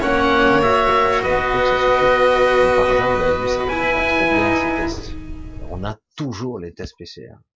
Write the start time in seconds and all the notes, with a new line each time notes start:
0.00 A#3 C#4 C#5 F#5
0.62 F#4 E5
1.22 B3 B4 D#5
3.68 E4 G#5
4.30 D#4